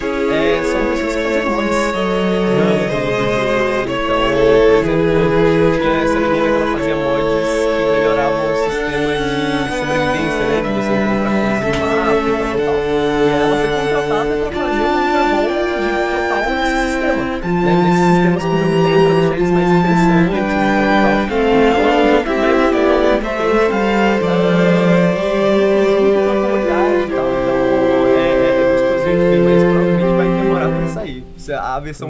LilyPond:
<<
  \new Staff \with { instrumentName = "violin" } { \time 4/4 \tempo 4 = 62 cis''2 dis''2 | cis''4 b'2 cis''4~ | cis''4 fis''2 e''4~ | e''4 fis''2 a''4 |
g''2 a''4 ais''4 | a''4 g''4 f''4 e''8 d''8 | e''8 f''8 d''2. | c''1 | }
  \new Staff \with { instrumentName = "violin" } { \time 4/4 gis'4 cis''2 c''4 | cis''8 a'8 gis'4 b'4 a'4~ | a'2 b'2 | a'2. d''4~ |
d''4 c''2.~ | c''4 b'4 a'4 g'4 | c''2. b'4 | g'2 a'4 g'4 | }
  \new Staff \with { instrumentName = "viola" } { \time 4/4 e'2 a'4 gis'8 fis'8 | e'1~ | e'4 d'2. | cis'4 d'2 f'4~ |
f'4 e'4 f'4 g'4 | f'8 e'8 d'4 c'8 d'8 e'4 | a'2 g'4. f'8 | e'2 f'4 c'4 | }
  \new Staff \with { instrumentName = "cello" } { \time 4/4 cis'8 b8 a8 gis8 fis4 gis4 | a4 e4 gis4 a4~ | a4 d'8 cis'8 b8 a8 g4 | a4 d2 d'4 |
ais4 c'4 f4 e4 | f4 g4 a8 b8 c'8 b8 | a8 g8 f4 g2 | c2 f4. e8 | }
>>